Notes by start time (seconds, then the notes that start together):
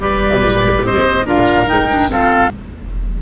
0.00 G3 G4 B4 D5
0.83 C4 C5 D#5
1.25 D4 F4 A#4 F5
1.65 D#4 G5
1.90 D4
2.08 C4 F4 A4 F5